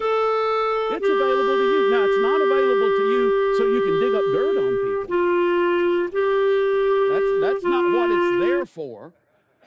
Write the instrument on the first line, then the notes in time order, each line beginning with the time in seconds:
clarinet
0.00 A4
0.99 G4
5.08 F4
6.12 G4
7.61 F4